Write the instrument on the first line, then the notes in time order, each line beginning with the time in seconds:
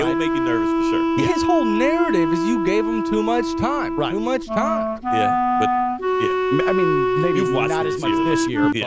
clarinet
0.02 E4
4.47 A3
5.02 B3
5.99 F#4
8.00 E4
8.52 D4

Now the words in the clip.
It will right? make you nervous for sure. His whole narrative is you gave him too much time. Right. Too much time. Yeah, but yeah. I mean, maybe not as much year, this though. year, Yeah.